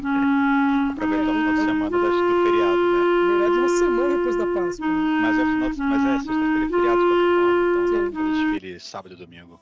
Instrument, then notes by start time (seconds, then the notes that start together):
clarinet
0.00 C#4
0.96 D#4
1.89 F4
4.78 D#4
5.74 C#4
6.24 D#4
6.69 F4
8.11 D#4